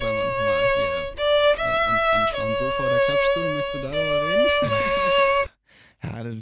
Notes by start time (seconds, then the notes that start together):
0.00 C#5
1.17 D5
1.56 E5
2.33 C#5
3.92 D5
4.68 C#5